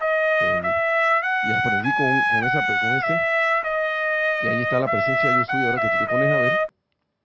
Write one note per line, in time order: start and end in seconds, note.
0.00 0.61 D#5
0.63 1.22 E5
1.22 1.83 F#5
1.83 2.42 G#5
2.42 3.02 F#5
3.02 3.63 E5
3.63 4.85 D#5
4.85 5.46 E5
5.48 5.76 F#5
5.76 6.07 E5
6.07 6.68 D#5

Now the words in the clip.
quedó en mí. Y aprendí con, con esa con ese que ahí está la presencia yo soy ahora que tú te pones a ver.